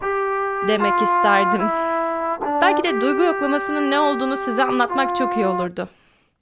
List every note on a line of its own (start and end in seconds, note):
0.01 0.79 G4
0.79 1.58 F4
1.58 2.40 E4
2.44 2.85 D4
2.86 4.88 G4
4.88 5.68 F4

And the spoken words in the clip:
Demek isterdim. Belki de duygu yoklamasının ne olduğunu size anlatmak çok iyi olurdu.